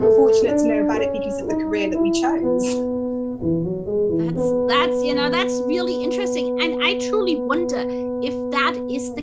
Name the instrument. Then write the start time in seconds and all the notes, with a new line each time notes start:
tuba
0.00 A3
0.47 D4
0.96 C#4
1.48 D#4
1.94 E4
2.42 B3
3.42 E3
3.64 F#3
3.86 G#3
4.09 E3
4.35 B3